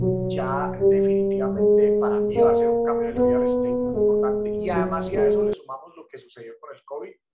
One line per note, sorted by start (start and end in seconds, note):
0.00 0.79 F#3
0.79 1.55 G3
1.55 2.34 G#3
2.35 3.14 A#3
3.16 3.94 B3
3.94 4.73 G#3
4.73 5.12 F#3
5.15 5.53 G#3